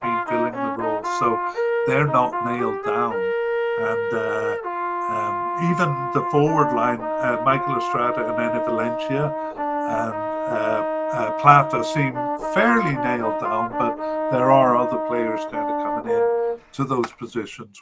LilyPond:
\new Staff \with { instrumentName = "trombone" } { \time 4/4 \tempo 4 = 116 f'8 dis'8 cis'8 dis'8 f'4 ais'4 | dis'8 f'8 g'8 gis'8 ais'2~ | ais'4 f'2.~ | f'8 d'4 dis'4 f'4 dis'8~ |
dis'2~ dis'8 d'4 dis'8~ | dis'2.~ dis'8 d'8 | dis'8 f'8 d'8 dis'8 f'8 d'8 dis'4~ | dis'2 d'4 ais4 | }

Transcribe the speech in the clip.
been filling the roles, so they're not nailed down. And uh, um, even the forward line, uh, Michael Estrada and Enner Valencia and uh, Plata seem fairly nailed down, but there are other players kind of coming in to those positions